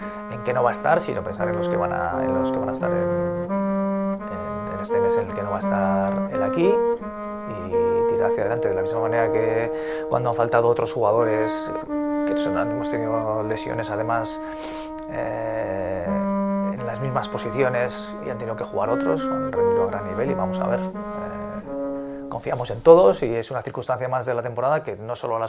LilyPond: \new Staff \with { instrumentName = "bassoon" } { \time 4/4 \tempo 4 = 86 gis2 f4 c4 | f4 g4 gis4 ais8 gis8 | g4 c'8 ais8 gis4 ais4 | dis1 |
dis'4 d'2 dis'4~ | dis'2. g4 | gis2. cis'8 c'8 | ais8 gis8 fis4 gis4 cis4 | }